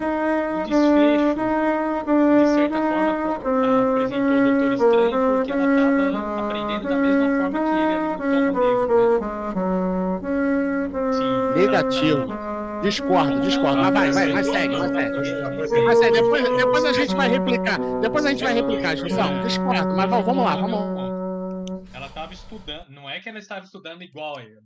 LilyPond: \new Staff \with { instrumentName = "bassoon" } { \time 4/4 \tempo 4 = 88 dis'4 d'4 dis'4 d'4 | dis'4 c'4 cis'4 ais8 c'8 | cis'4 gis4 cis'4 dis'4 | cis'8 b8 ais8 gis8 fis4 cis'4 |
c'2 gis4 cis'4~ | cis'2. ais4 | b4 fis4 b,4 cis4 | fis1 | }